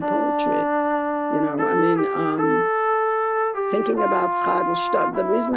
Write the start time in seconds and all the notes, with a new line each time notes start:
0.00 D4
1.58 A4
1.97 G4
2.37 A4
3.54 G4
3.96 F4
5.13 E4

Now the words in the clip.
poetry. You know, I mean, um, thinking about Fradel Shtok, the reason